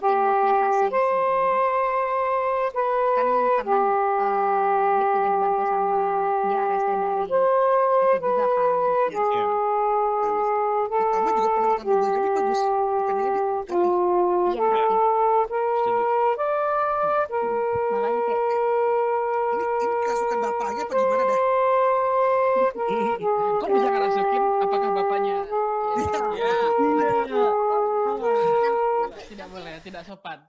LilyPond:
\new Staff \with { instrumentName = "saxophone" } { \time 4/4 \tempo 4 = 66 g'4 c''2 b'4 | g'1 | c''4 b'4 gis'2 | a'4 g'2 f'4 |
a'4 ais'4 d''4 ais'4~ | ais'2. c''4~ | c''4 ais'8 gis'8 g'2 | gis'4 ais'4 gis'4 ais'4 | }